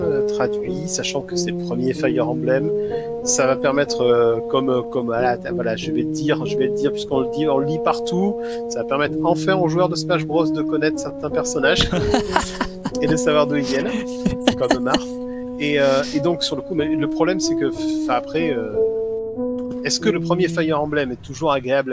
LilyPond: \new Staff \with { instrumentName = "tuba" } { \time 4/4 \tempo 4 = 93 gis4 fis4 f4 dis4 | gis8 ais8 b4 ais2 | fis8 f8 dis4 gis4 ais4~ | ais2 dis2 |
dis'4 cis'8 b8 ais8 gis8 fis4 | b1~ | b4 cis'4 dis'4 e'8 dis'8 | cis'8 b8 a4 b4 e4 | }